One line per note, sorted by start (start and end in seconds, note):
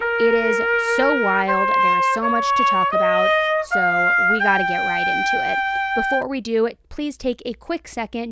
0.00 1.46 A#4
1.47 2.20 C5
2.22 2.91 C#5
2.91 3.64 D#5
3.70 4.39 F5
4.39 6.22 G5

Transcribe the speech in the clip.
It is so wild. There is so much to talk about. So we got to get right into it. Before we do, please take a quick second.